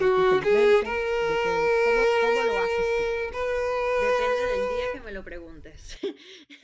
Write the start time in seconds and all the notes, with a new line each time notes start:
0.00 F#4
0.43 G#4
0.84 A#4
3.33 B4